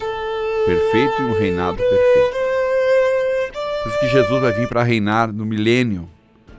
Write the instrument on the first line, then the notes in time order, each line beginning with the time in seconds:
violin
0.00 A4
1.78 B4
2.32 C5
3.53 D5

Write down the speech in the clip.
perfeito e um reinado perfeito. Por isso que Jesus vai vir para reinar no milênio,